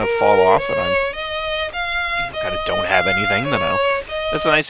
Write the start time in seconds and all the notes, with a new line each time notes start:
0.00 A#4
0.57 C#5
1.13 D#5
1.73 F5
2.33 D#5
2.90 F5
3.44 C#5
4.08 D#5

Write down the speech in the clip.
of fall off and I'm you know, kind of don't have anything, then I'll that's the nice